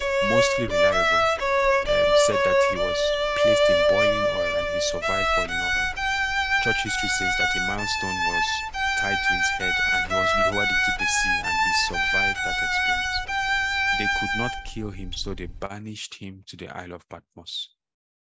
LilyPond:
\new Staff \with { instrumentName = "violin" } { \time 4/4 \tempo 4 = 131 cis''4. d''8 e''4 cis''4 | d''4 cis''4 d''2~ | d''2. e''4 | fis''4 g''2 fis''4~ |
fis''4 a''2 g''4~ | g''4 fis''4 e''4 fis''4 | gis''4 a''4 g''4 fis''4~ | fis''4 g''2. | }